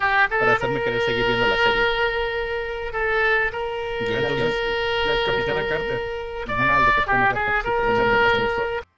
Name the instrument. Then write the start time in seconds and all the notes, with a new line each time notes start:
oboe
0.00 G4
0.30 A4
0.59 A#4
2.93 A4
3.52 A#4
6.48 D5
7.06 G4
7.34 G#4
7.64 A#4